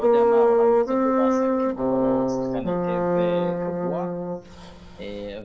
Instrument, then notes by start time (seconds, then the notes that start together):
bassoon
0.00 A#3
0.85 C4
1.76 C3
2.64 F3